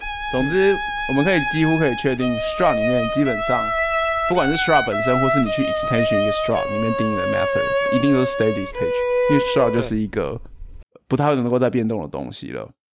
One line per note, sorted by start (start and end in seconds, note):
0.00 2.18 G#5
2.19 3.24 D#5
3.24 4.33 E5
4.35 4.90 F#5
4.91 5.45 E5
5.45 6.54 D#5
6.54 8.72 C#5
8.74 9.83 B4